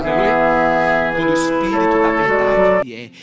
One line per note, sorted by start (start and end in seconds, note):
0.00 1.71 E3
0.00 1.15 B3
0.00 1.71 G#4
0.00 1.12 E5
1.13 2.24 E4
1.13 1.69 B4
1.71 2.27 A3
1.71 2.82 A4
1.71 2.28 C#5
2.24 2.55 G#3
2.24 2.80 F#4
2.24 2.82 D5
2.55 2.82 F#3